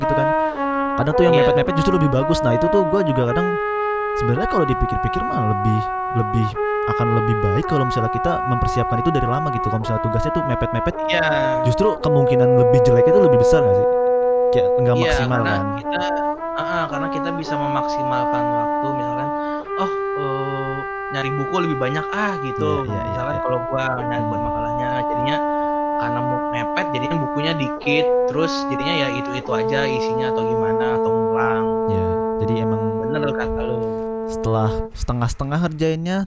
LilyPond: \new Staff \with { instrumentName = "trombone" } { \time 4/4 \tempo 4 = 55 dis'8 cis'8 b8 cis'8 dis'4 gis'4 | fis'2 gis'4 fis'4~ | fis'4 e'4 dis'4 b4~ | b2 cis'8 d'8 e'8 cis'8 |
d'2 g'2~ | g'4 e'4 d'2~ | d'4. b8 cis'4 a4~ | a1 | }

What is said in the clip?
gitu kan. Kadang tuh yang Iya. mepet-mepet justru lebih bagus. Nah itu tuh gua juga kadang sebenarnya kalau dipikir-pikir mah lebih lebih akan lebih baik kalau misalnya kita mempersiapkan itu dari lama gitu. Kalau misalnya tugasnya tuh mepet-mepet, Iya. justru kemungkinan lebih jelek itu lebih besar gak sih? kayak nggak Iya, maksimal karena kan kita heeh, karena kita bisa memaksimalkan waktu misalkan, oh, eee, nyari buku lebih banyak ah gitu. Iya iya Misalkan iya. kalau gua nyari buat Mhm. makalahnya, jadinya karena mau mepet jadinya bukunya dikit, terus jadinya ya itu-itu aja isinya atau gimana, atau ngulang. Iya, jadi emang Bener kata lu. setelah setengah-setengah ngerjainnya